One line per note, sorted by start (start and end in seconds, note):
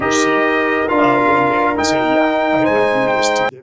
0.00 0.85 D#4
0.00 0.87 G4
0.00 2.62 A#4
0.00 0.88 D#5
0.88 1.78 D4
0.88 1.75 F4
0.88 1.76 F5
1.75 3.49 D#4
1.75 2.67 D#4
1.75 2.65 G5
2.62 3.49 G#3
2.62 3.49 C5
2.62 3.07 G#5
3.07 3.49 G5